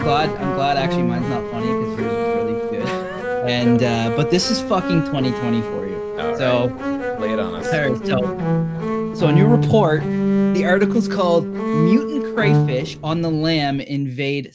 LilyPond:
\new Staff \with { instrumentName = "double bass" } { \time 4/4 \tempo 4 = 150 ais8 gis8 fis4 f4 gis4 | a4 ais2 fis4 | b4 ais8 gis8 ais4 c'4 | cis'4 gis2~ gis8 ais8 |
c'4 cis'8 b8 a4 b8 a8 | g8 fis8 e4 a4 d4~ | d4 g2.~ | g4 a2 d4 | }